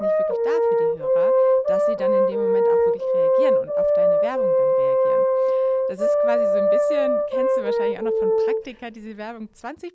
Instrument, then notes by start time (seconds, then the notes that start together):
horn
0.00 D#5
0.30 A#4
0.99 C5
1.65 D5
1.98 C5
2.31 A#4
2.98 C5
3.67 D5
4.32 C5
5.97 D5
7.31 C5
7.64 A#4
7.98 A4